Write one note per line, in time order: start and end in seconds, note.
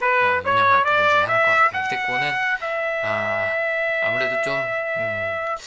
0.01 0.44 B4
0.44 0.84 C#5
0.84 1.27 D5
1.27 1.70 E5
1.73 2.59 F#5
2.60 5.61 E5